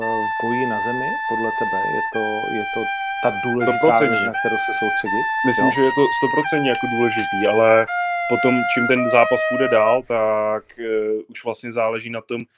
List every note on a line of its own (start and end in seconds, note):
0.00 2.13 A5
2.13 3.56 G5
3.59 4.31 F5
4.32 5.04 G5
5.05 5.74 A5
5.74 6.44 A#5
6.44 7.86 G5
7.87 8.94 F5
8.95 10.02 D#5